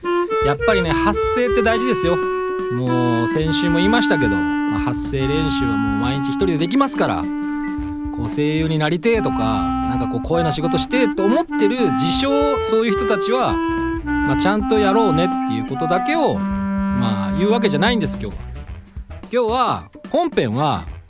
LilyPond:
\new Staff \with { instrumentName = "clarinet" } { \time 4/4 \tempo 4 = 105 f'8 a'8 ais'8 e'8 a'8 g'8 fis'4~ | fis'4 e'4 d'2~ | d'4 cis'2. | d'1 |
c'2 b8 c'8 d'8 e'8 | d'8 c'4 a'4 g'4 e'8~ | e'8 d'4 c'2 b8~ | b8 g2.~ g8 | }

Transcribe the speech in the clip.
やっぱりね発声って大事ですよ。もう先週も言いましたけど、まあ、発声練習はもう毎日一人でできますからこう声優になりてえとかなんかこう声の仕事してえと思ってる自称そういう人たちは、まあ、ちゃんとやろうねっていうことだけをまあ言うわけじゃないんです今日は。今日は本編は